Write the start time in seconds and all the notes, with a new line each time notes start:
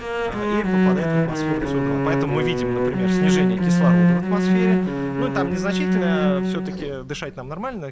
0.00 A#3
0.33 G#3
0.64 F#3
1.00 E3
1.29 D#3
1.63 C#3
2.27 B2
2.92 F#3
3.59 F3
4.21 F#3
4.86 C#3
5.50 F#3